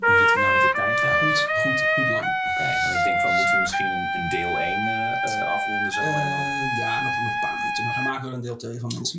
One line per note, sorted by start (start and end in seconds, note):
0.02 0.36 A#4
0.36 0.73 C5
0.74 1.47 D5
1.47 2.21 D#5
2.22 2.94 F#5
2.94 3.68 F5
3.72 5.91 G5
5.91 8.13 G#5